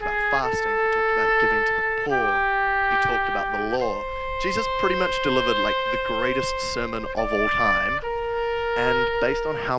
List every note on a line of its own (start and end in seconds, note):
0.00 0.42 G#4
0.43 2.09 A4
2.09 3.78 G4
3.79 7.16 C5
7.16 8.01 D5
8.02 9.71 A#4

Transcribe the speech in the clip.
about fasting, he talked about giving to the poor, he talked about the law. Jesus pretty much delivered like the greatest sermon of all time and based on how